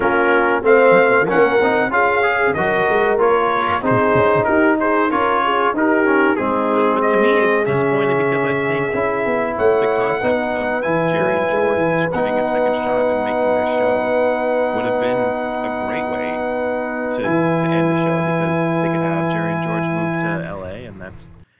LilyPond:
<<
  \new Staff \with { instrumentName = "trumpet" } { \time 4/4 \tempo 4 = 94 ais'4 f''4 fis''4 f''4 | dis''4 cis''4 c''4 ais'8 c''8 | cis''4 ais'4 gis'4 dis''4 | e''2. fis''4~ |
fis''4 gis''2 fis''4~ | fis''1~ | fis''2. gis''4~ | gis''1 | }
  \new Staff \with { instrumentName = "horn" } { \time 4/4 f'4 c''4 ais'4 gis'4 | ais'2 gis'4 g'8 gis'8 | ais'8 gis'8 g'4 dis'4 gis'4~ | gis'2. cis''4 |
b'1~ | b'1~ | b'1~ | b'1 | }
  \new Staff \with { instrumentName = "trombone" } { \time 4/4 cis'4 c'4 cis'8 dis'8 f'8 gis'8 | fis'4 f'4 dis'2 | f'4 dis'8 cis'8 c'2 | cis'2 e'2 |
dis'4 e'2 dis'4~ | dis'1~ | dis'2. e'4~ | e'1 | }
  \new Staff \with { instrumentName = "tuba" } { \time 4/4 ais4 a4 ais8 c'8 cis'4 | fis8 gis8 ais4 c'8 cis'8 dis'4 | cis'4 dis'4 gis2 | cis2 cis'8 b8 a4 |
b4 e8 fis8 gis8 e8 b4~ | b1~ | b2. e4~ | e1 | }
>>